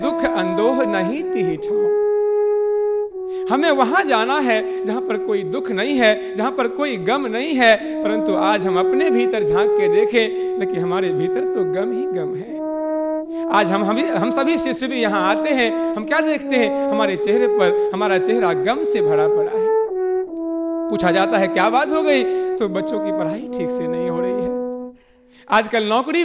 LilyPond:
\new Staff \with { instrumentName = "horn" } { \time 4/4 \tempo 4 = 77 e'4. fis'8 gis'2 | fis'1~ | fis'2 dis'4 fis'4 | gis'4 fis'2. |
dis'4 e'2 dis'4 | e'8 dis'8 cis'4 gis'4 fis'4 | gis'4 a'8 fis'8 e'2 | fis'4 dis'4 b2 | }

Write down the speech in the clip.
दुख अंदोह नहीं ती ठाव हमें वहाँ जाना है जहाँ पर कोई दुख नहीं है, जहाँ पर कोई गम नहीं है, परंतु आज हम अपने भीतर झाँक के देखें, लेकिन हमारे भीतर तो गम ही गम है। आज हम हम हम सभी शिष्य भी यहाँ आते हैं, हम क्या देखते हैं? हमारे चेहरे पर, हमारा चेहरा गम से भरा पड़ा है। पूछा जाता है, क्या बात हो गई? तो बच्चों की पढ़ाई ठीक से नहीं हो रही है। आजकल नौकरी